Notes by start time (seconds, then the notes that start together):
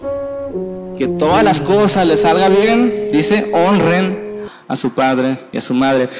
0.01 C#4
0.52 F#3
1.03 F3
1.30 D#3
1.53 C#3
2.05 G#3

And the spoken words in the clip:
que todas las cosas les salga bien, dice, honren a su padre y a su madre.